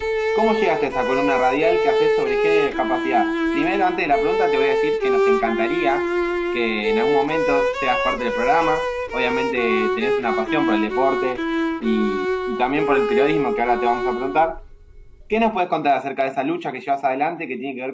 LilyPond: \new Staff \with { instrumentName = "violin" } { \time 4/4 \tempo 4 = 132 a'2 b'4. a'8~ | a'4 gis'4 e'2~ | e'4 a'2 g'4 | f'2. a'4 |
b'4 cis''4 b'2 | ais'4 fis'4 gis'8 fis'8 e'4 | fis'4 e'4 fis'2 | gis'2 fis'2 | }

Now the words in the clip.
¿cómo llegaste a esa columna radial que haces sobre género y discapacidad? Primero, antes de la pregunta, te voy a decir que nos encantaría que en algún momento seas parte del programa. Obviamente tenés una pasión por el deporte y, también por el periodismo, que ahora te vamos a preguntar. ¿Qué nos puedes contar acerca de esa lucha que llevas adelante que tiene que ver